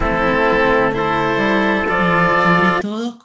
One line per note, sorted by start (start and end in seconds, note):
0.00 1.36 A3
0.00 0.92 C4
0.00 0.93 E4
0.00 0.94 A4
0.92 1.85 E4
0.92 2.81 A4
0.92 1.87 C5
1.36 1.83 G3
1.88 2.81 F3
1.88 2.81 F4
1.88 2.81 D5